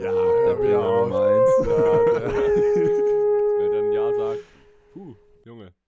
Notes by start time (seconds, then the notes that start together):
0.00 A#4
0.56 G#4
0.81 A#4
1.11 C5
1.65 A#4
2.21 G#4